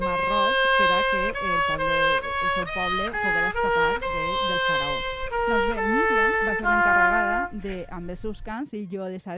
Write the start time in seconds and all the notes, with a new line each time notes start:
0.00 C5
1.34 C#5
1.78 C5
2.21 C#5
2.65 D#5
3.12 G#4
3.54 A#4
4.01 C5
5.30 A#4
5.76 A4
6.63 F4